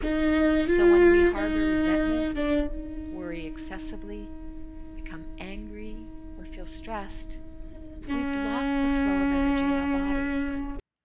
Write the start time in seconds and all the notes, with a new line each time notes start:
0.02 D#4
0.67 F4
1.35 D#4
2.34 D4
2.67 D#4
8.07 C#4